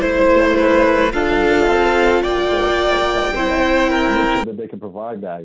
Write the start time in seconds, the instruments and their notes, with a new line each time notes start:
0.00 cello A3, viola E4, violin C5
0.57 violin B4
1.12 cello D4, viola F4, violin A4 F5
1.66 cello C4
2.22 cello A#3, violin D5 G5
3.33 cello C4, viola E4, violin C5
3.89 violin A#4